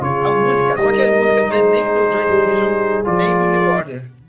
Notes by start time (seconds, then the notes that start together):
0.00 C#3 F4 G#4 C#5
0.75 G3 D#4 A#4 D#5
1.50 G#3 G#4 C5
2.28 G3
3.04 F3 F4 D5